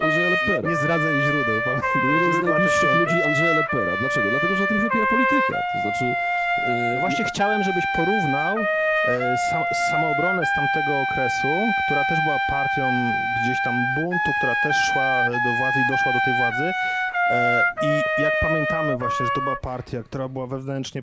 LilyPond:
\new Staff \with { instrumentName = "trumpet" } { \time 4/4 \tempo 4 = 98 dis''4 d''2 c''4 | d''4 e''4 d''2 | c''4 f''2. | g''2 dis''4 f''4~ |
f''4 g''2.~ | g''2. gis''4 | g''4 gis''4 g''4 fis''4 | f''4 dis''2 cis''4 | }